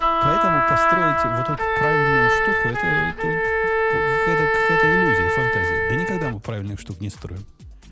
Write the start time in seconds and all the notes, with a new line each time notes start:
0.00 E4
1.58 A4
2.73 G#4
3.17 A4